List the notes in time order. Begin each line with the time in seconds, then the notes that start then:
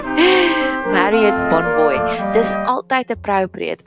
0.00 C3 D#4 G4 C5
0.58 C4
0.83 A#3 D4
1.09 A3 C4 F4 F5
1.35 D#5
1.62 A#3 D5
1.91 A3
2.16 G3 G4 D#5